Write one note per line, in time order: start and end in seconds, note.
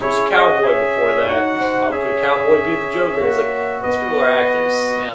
0.00 1.26 C#4
0.00 0.32 E4
0.00 0.64 G#4
0.00 0.33 C#5
0.32 0.63 F#4
0.32 0.65 D#5
0.63 1.26 G#4
0.63 1.59 C#5
0.63 1.28 E5
1.26 1.89 D#4
1.26 1.92 F#4
1.26 1.91 F#5
1.59 1.90 C5
1.89 3.16 C#4
1.89 3.19 G#4
1.89 3.80 C#5
1.89 3.83 E5
3.19 3.83 A#3
3.19 5.09 F#4
3.80 5.09 B3
3.80 5.08 B4
3.80 5.09 D#5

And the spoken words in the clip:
he was a cowboy before that. How could cowboy be the Joker? It's like these people are actors. Yeah.